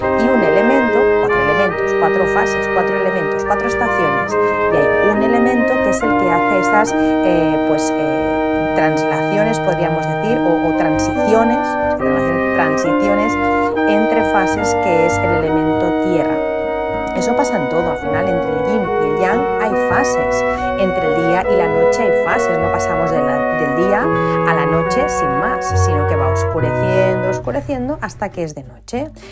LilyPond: <<
  \new Staff \with { instrumentName = "trumpet" } { \time 4/4 \tempo 4 = 70 c''4. d''8 dis''2 | d''4 c''8 d''8 dis''4 f''4 | g''1~ | g''2 dis''4 f''4 |
g''4 f''4 fis''2~ | fis''2. dis''8 e''8 | fis''4 e''2 dis''4 | cis''2. b'4 | }
  \new Staff \with { instrumentName = "horn" } { \time 4/4 g'4 gis'4 ais'2~ | ais'4 gis'4 g'8 c''8 ais'4~ | ais'1~ | ais'8 c''8 d''4 c''4. ais'8~ |
ais'1 | b'4 cis''8 b'8 ais'4 b'4 | cis''4 b'4 cis''4. b'8~ | b'2 ais'4 fis'4 | }
  \new Staff \with { instrumentName = "trombone" } { \time 4/4 dis'4. f'8 g'2~ | g'8 f'8 dis'2 f'4 | dis'1~ | dis'4 d'4 g'4 f'4 |
dis'4 d'4 dis'2~ | dis'4 cis'4 fis'2~ | fis'4 b4 fis'2 | gis'4 fis'4. e'8 dis'4 | }
  \new Staff \with { instrumentName = "tuba" } { \time 4/4 c'8 ais8 gis4 g2~ | g4 gis8 ais8 c'4 d'4 | dis'2 dis2 | dis'4 b4 c'4 d'4 |
dis'4 ais4 dis'4 cis'4 | b4 ais4 gis8 fis8 b4~ | b8 ais8 gis4 ais4 b4 | e4 fis4 fis,4 b,4 | }
>>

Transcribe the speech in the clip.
Y un elemento, cuatro elementos, cuatro fases, cuatro elementos, cuatro estaciones. Y hay un elemento que es el que hace esas, eh, pues, eh, translaciones, podríamos decir, o, transiciones, más que translaciones, transiciones entre fases, que es el elemento tierra. Eso pasa en todo, al final entre el yin y el yang hay fases, entre el día y la noche hay fases, no pasamos del día a la noche sin más, sino que va oscureciendo, oscureciendo hasta que es de noche.